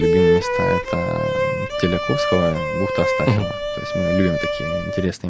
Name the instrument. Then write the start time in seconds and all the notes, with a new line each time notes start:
violin
0.00 A4
0.41 B4
0.85 C5
1.69 D5
2.54 C5
3.39 D5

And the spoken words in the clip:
любимые места это Теляковского, бухта Астафьева. Мгм. То есть мы любим такие интересные